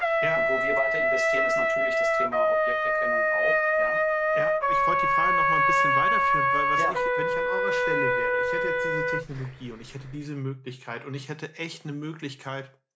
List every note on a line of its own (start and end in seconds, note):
0.00 2.31 E5
2.31 4.61 D#5
4.61 6.92 C#5
6.94 9.25 B4